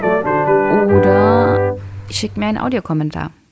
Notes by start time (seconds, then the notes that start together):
0.00 F#3 A3 D5
0.22 D3 D4 F#4 C5
0.46 G3 G4 B4
0.88 G2 B3 D4 G4